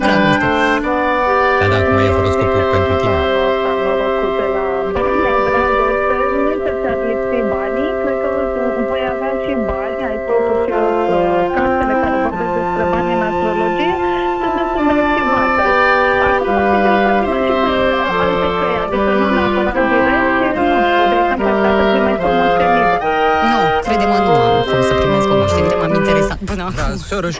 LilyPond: <<
  \new Staff \with { instrumentName = "flute" } { \time 4/4 \tempo 4 = 73 g''4 fis''4 e''2~ | e''2 d''2 | e''1~ | e''4 f''4 g''4 a''4~ |
a''2. g''4 | f''4 e''8 d''2~ d''8 | c''4 f''4 e''4 f''4 | g''4 f''4 dis''8 d''4. | }
  \new Staff \with { instrumentName = "oboe" } { \time 4/4 b'8 c''8 d''4. c''4.~ | c''2 d''2 | c''1~ | c''1~ |
c''2 d''2 | b'4 c''2 b'4 | g'4 c''4 ais'4 c''8 d''8 | dis''4 c''2~ c''8 b'8 | }
  \new Staff \with { instrumentName = "clarinet" } { \time 4/4 d'4. g'2~ g'8~ | g'1~ | g'1~ | g'4 f'4. e'8 f'4~ |
f'2. g'4~ | g'2 a'4 g'8 f'8 | e'4 f'4 g'4 gis'4 | ais'4 gis'4 g'4 gis'8 g'8 | }
  \new Staff \with { instrumentName = "bassoon" } { \time 4/4 g8 a8 b4 c'2~ | c'2 b2 | c'1~ | c'8 ais8 a8 f8 c'4 f4~ |
f4 f'8 e'8 d'8 c'8 b4 | g4 c'4 f4 g4 | c4 gis4 g4 f4 | dis4 gis8 ais8 c'8 g8 f8 g8 | }
>>